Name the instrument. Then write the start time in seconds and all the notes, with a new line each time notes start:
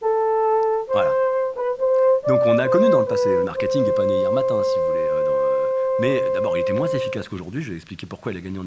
horn
0.01 A4
0.87 C5
1.56 B4
1.78 C5
2.23 D5
2.63 C5
3.06 B4
3.55 C5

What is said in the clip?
Voilà. Donc on a connu dans le passé, le marketing n'est pas né hier matin, si vous voulez. Euh, euh, mais d'abord, il était moins efficace qu'aujourd'hui, je vais expliquer pourquoi il a gagné en